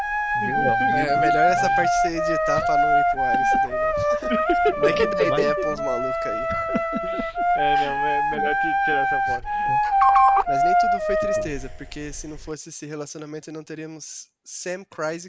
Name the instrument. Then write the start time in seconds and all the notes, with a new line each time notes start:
flute
0.00 G#5
0.52 G5
1.06 F5
1.57 G5
1.83 F5
2.14 D#5
2.62 F5
3.15 G5
3.69 D#5
3.92 D5
4.21 D#5
4.45 F5
4.71 D5
5.76 E5
7.34 F5
7.57 G5
7.82 G#5
8.35 G5
9.44 G#5
9.90 G5
10.45 F5
10.97 D#5